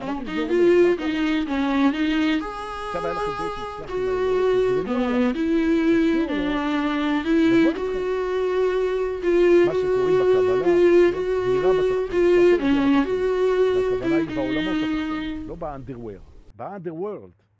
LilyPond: \new Staff \with { instrumentName = "viola" } { \time 4/4 \tempo 4 = 124 cis'8 dis'8 f'4 dis'4 cis'4 | dis'4 gis'2. | fis'2 b4 e'4~ | e'4 d'2 e'4 |
fis'2. f'4 | fis'2 f'4 fis'4~ | fis'4 f'4 cis'4 fis'4~ | fis'4 e'8 dis'2~ dis'8 | }